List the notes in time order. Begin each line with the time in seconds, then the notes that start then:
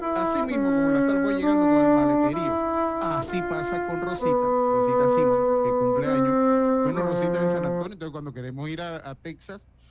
0.00 E4
0.49 C#4
1.41 D4
2.32 E4
3.27 F4
4.18 B3
6.03 C4
6.92 F3